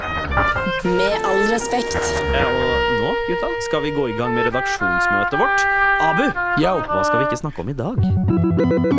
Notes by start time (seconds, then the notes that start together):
0.00 D#5
0.30 D5
0.55 C5
0.84 A#4
1.10 A4
1.59 A#4
4.23 A4
4.51 G4
4.79 F4
5.31 G4
6.34 F4
6.61 D#4
6.86 D4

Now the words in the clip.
Med all respekt. Eh, Og nå, gutta, skal vi gå i gang med redaksjonsmøtet vårt. Abu, Yo. hva skal vi ikke snakke om i dag?